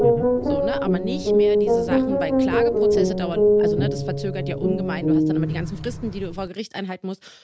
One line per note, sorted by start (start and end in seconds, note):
0.00 0.19 A#3
0.19 0.40 B3
0.44 0.85 C#4
0.85 1.25 F#3
1.25 1.66 G#3
1.66 1.87 A#3
1.89 2.09 C4
2.09 2.29 C#4
2.29 2.50 C4
2.51 2.72 A#3
2.73 2.94 G#3
2.95 3.34 F#3
3.34 3.76 G#3
3.78 4.62 C#3
4.62 5.01 F#3
5.01 5.43 D#3